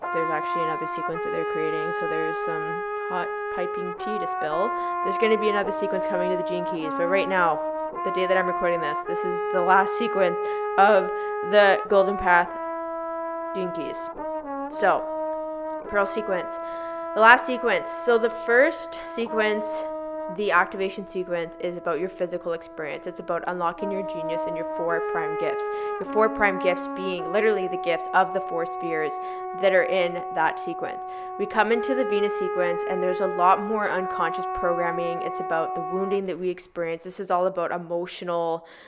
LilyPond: \new Staff \with { instrumentName = "trombone" } { \time 4/4 \tempo 4 = 53 f'4 gis'2~ gis'8 fis'8 | f'4 dis'4 cis'8 dis'8 f'4 | gis'2~ gis'8 fis'8 e'4~ | e'8 dis'16 cis'16 dis'4 e'2~ |
e'4 dis'4 e'2~ | e'4 dis'4 gis'4 cis'4 | fis'1 | gis'2 fis'2 | }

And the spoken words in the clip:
There's actually another sequence that they're creating. So there's some hot piping tea to spill. There's going to be another sequence coming to the Gene Keys, but right now, the day that I'm recording this, this is the last sequence of the Golden Path Gene Keys. So, Pearl sequence. The last sequence. So, the first sequence the activation sequence is about your physical experience. It's about unlocking your genius and your four prime gifts. Your four prime gifts being literally the gifts of the four spheres that are in that sequence. We come into the Venus sequence and there's a lot more unconscious programming. It's about the wounding that we experience. This is all about emotional